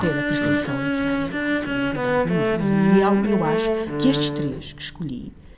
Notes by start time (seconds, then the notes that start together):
0.00 D4
0.66 C#4
1.31 D4
1.65 C#4
1.95 B3
2.28 A3
2.60 G3
3.26 A3
3.87 D3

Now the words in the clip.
Pode ter a perfeição uhum. literária lá, sem dúvida alguma. E eu, eu acho que estes três que escolhi